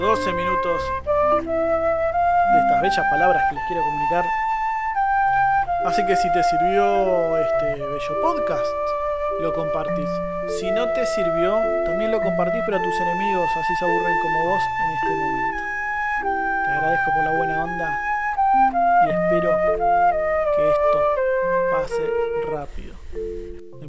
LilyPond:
\new Staff \with { instrumentName = "flute" } { \time 4/4 \tempo 4 = 85 c''4. d''8 e''4 f''4 | g''4 a''2 g''4 | f''2 e''4 d''4~ | d''2. e''4~ |
e''2 a''2~ | a''2 gis''4 g''4~ | g''4 gis''4 g''8 f''8 dis''4 | f''8 dis''8 d''4 c''4 ais'4 | }